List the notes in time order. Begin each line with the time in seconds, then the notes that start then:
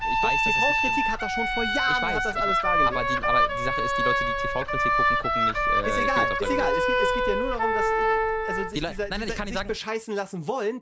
0.00 A5
1.18 F#5
2.34 E5
2.63 D5
2.91 C#5
3.22 D5
3.48 C#5
4.67 D5
5.23 E5
5.54 D5
5.83 C#5
6.43 B4
7.58 A4